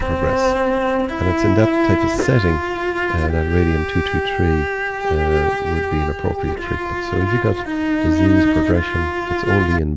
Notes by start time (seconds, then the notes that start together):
0.00 C4
1.09 E4
2.22 F4
3.29 G4
6.57 F4
7.65 D#4
8.74 F4